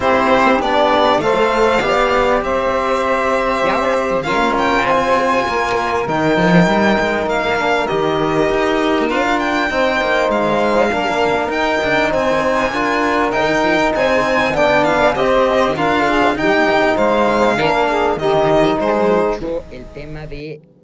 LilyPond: <<
  \new Staff \with { instrumentName = "violin" } { \time 4/4 \tempo 4 = 99 c''4 d''4 f''2 | e''2. f''8 g''8 | gis''2 g''2 | f''4 dis''2 f''8 g''8~ |
g''4 f''2 g''4 | gis''2 g''4 gis''4 | g''8 f''8 dis''4 f''4 g''4 | f''2 dis''4 c''4 | }
  \new Staff \with { instrumentName = "saxophone" } { \time 4/4 g'2 c''4 d''4 | c''2. ais'4 | c''4 ais'2.~ | ais'1 |
c''2 ais'2 | c''4 ais'2 c''4 | d''4 c''4 ais'8 gis'8 g'4 | c''4 ais'8 gis'8 g'4 gis'4 | }
  \new Staff \with { instrumentName = "trombone" } { \time 4/4 e'4 d'4 a'4 g'4~ | g'2. f'4~ | f'2 dis'2~ | dis'8 d'8 g'2 f'4 |
dis'2 d'4 dis'4~ | dis'4 f'4 dis'2 | d'4 g'4 f'4 dis'4~ | dis'4 d'4 dis'2 | }
  \new Staff \with { instrumentName = "cello" } { \time 4/4 c'4 b4 a4 b4 | c'2. cis'4 | c'4 ais4 dis8 f8 g8 gis8 | ais4 dis4 dis'4 d'4 |
c'8 ais8 gis4 ais4 dis'8 d'8 | c'4 d'4 dis'4 c'4 | b4 c'4 d'4 dis'4 | gis4 ais4 dis4 gis4 | }
>>